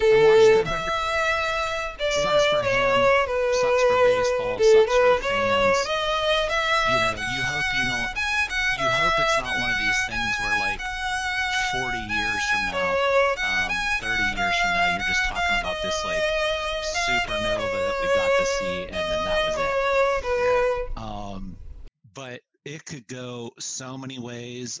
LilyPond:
\new Staff \with { instrumentName = "violin" } { \time 4/4 \tempo 4 = 92 a'4 e''2 d''4 | cis''4 b'2 a'8 b'8 | cis''4 dis''4 e''4 fis''4~ | fis''8 gis''8 fis''8 e''4 fis''4 gis''8~ |
gis''8 fis''2 gis''4 cis''8~ | cis''8 fis''8 gis''8 fis''8 f''4 fis''8 f''8 | dis''2 f''8 dis''8 cis''4~ | cis''4 dis''4 cis''4 b'4 | }